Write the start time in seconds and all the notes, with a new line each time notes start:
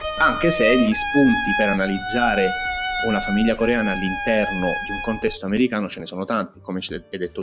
0.00 D#5
0.91 G#5
1.78 F#5
3.60 G#5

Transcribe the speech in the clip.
anche se gli spunti per analizzare una famiglia coreana all'interno di un contesto americano ce ne sono tanti, come hai detto